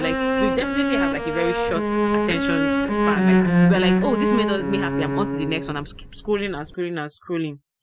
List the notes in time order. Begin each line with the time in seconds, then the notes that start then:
0.00 C4
0.61 C#4
1.15 A#3
1.73 G#3
2.32 C#4
2.88 G#3
3.16 F#3
3.45 F3
3.76 F#3
4.02 G#3
4.58 C#3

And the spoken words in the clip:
Like we definitely have like a very short attention span. Like we're like, oh, this made me happy. I'm on to the next one. I'm scrolling and scrolling and scrolling.